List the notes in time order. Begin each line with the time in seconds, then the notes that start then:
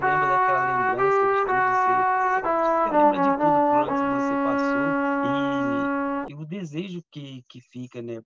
0.01 F#4
0.98 G4
1.47 F#4
2.44 E4
2.91 D4
3.14 C#4
3.38 D4
3.88 C#4